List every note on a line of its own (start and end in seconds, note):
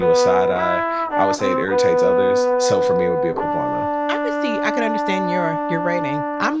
0.00 0.55 B3
0.57 1.10 E4
1.10 1.38 D4
1.38 1.66 C4
1.68 3.36 B3
3.38 6.57 D4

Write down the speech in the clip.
you a side eye. I would say it irritates others. So for me it would be a poblano. I can see, I can understand your your rating. I'm